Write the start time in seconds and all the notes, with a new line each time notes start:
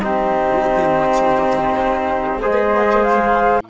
0.00 C4 D#4 G4 C5
2.41 G#3 G#4 C5 D#5
3.03 F5